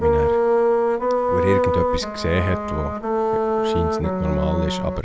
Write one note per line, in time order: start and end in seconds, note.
0.00 0.99 A#3
0.99 1.99 B3
2.00 3.00 G#3
3.01 4.01 A3
4.02 5.00 F#3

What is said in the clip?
mich dann, wo er irgendetwas gesehen hat, wo scheint nicht normal ist, aber